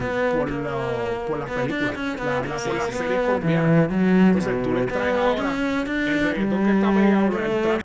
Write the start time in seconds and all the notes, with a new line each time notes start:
0.00 B3
0.49 A#3
1.47 B3
1.69 D4
1.95 C#4
2.18 B3
2.46 A#3
2.92 B3
3.42 E3
3.89 F#3
4.39 B2
4.89 B3
5.37 C#4
5.86 D4
6.35 G3
7.31 A3